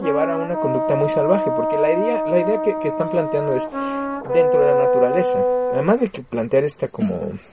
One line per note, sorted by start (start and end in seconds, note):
0.00 0.51 C#4
0.51 3.71 D#4
3.71 4.24 C#4
4.25 5.86 B3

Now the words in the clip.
llevar a una conducta muy salvaje, porque la idea, la idea que, que están planteando es dentro de la naturaleza, además de que plantear esta como